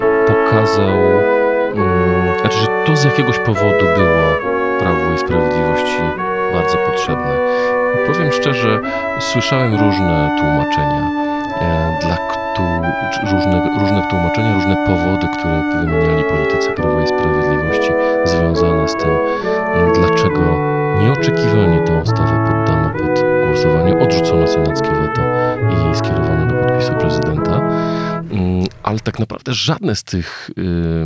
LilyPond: <<
  \new Staff \with { instrumentName = "trumpet" } { \time 4/4 \tempo 4 = 68 a'4 b'4 cis''4 d''4 | e''8 d''8 cis''4 b'4 cis''4 | d''2 e''4 fis''4 | a''2~ a''8 g''8 fis''4~ |
fis''2 e''4 d''4~ | d''4 cis''4 d''8 cis''8 b'4~ | b'4 a'4 b'4 gis'4 | a'4 gis'8 fis'4. e'4 | }
  \new Staff \with { instrumentName = "horn" } { \time 4/4 e'2 a'2 | b'4 fis'2 ais'4 | b'2 a'2~ | a'1~ |
a'2~ a'8 g'8 fis'4 | e'2 a'2 | gis'4 e'4 fis'4 e'4~ | e'8 dis'8 e'4 dis'4 e'4 | }
  \new Staff \with { instrumentName = "trombone" } { \time 4/4 cis'4 b4 fis'2 | e'4 cis'4 d'4 fis'4~ | fis'4 g'4 e'4 d'4~ | d'4 e'8 d'16 e'4~ e'16 d'4~ |
d'2 cis'4 d'4 | b4 cis'8 b8 a4 fis'4 | e'8 d'8 cis'4 b2 | a8 b8 cis'4 b8 a8 gis4 | }
  \new Staff \with { instrumentName = "tuba" } { \time 4/4 a4 gis4 fis2 | gis4 ais4 b4 fis4 | b2 cis'4 d'4~ | d'4 cis'2 d'4~ |
d'2 a4 b4 | gis4 a8 gis8 fis8 e8 d4 | e4 a,4 dis4 e8 gis8 | cis8 b,8 a,4 b,4 e4 | }
>>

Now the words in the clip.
pokazał znaczy, że to z jakiegoś powodu było Prawu i Sprawiedliwości bardzo potrzebne. I powiem szczerze, słyszałem różne tłumaczenia, e, dla różne, różne tłumaczenia, różne powody, które wymieniali politycy Prawa i Sprawiedliwości, związane z tym, dlaczego nieoczekiwanie tę ustawę poddano pod głosowanie, odrzucono senackie weto i skierowano do podpisu prezydenta. Ale tak naprawdę żadne z tych